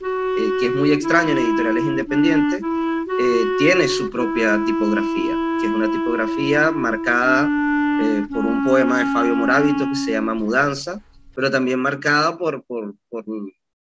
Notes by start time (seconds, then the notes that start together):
0.00 F#4
1.00 E4
2.06 D4
2.59 E4
3.06 F#4
4.16 E4
7.23 D4
8.29 C#4